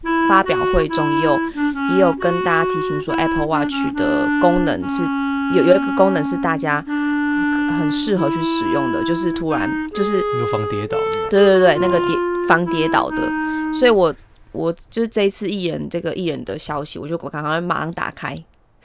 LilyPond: \new Staff \with { instrumentName = "clarinet" } { \time 4/4 \tempo 4 = 138 e'4 fis'4 e'4. d'8 | cis'4 fis'2 e'4 | d'8 cis'8 d'2 cis'4~ | cis'2.~ cis'8. d'16~ |
d'2~ d'8. e'4~ e'16~ | e'4.~ e'16 dis'4 gis'4~ gis'16~ | gis'4 a'4 gis'8 fis'8 f'4~ | f'4 e'4 dis'2 | }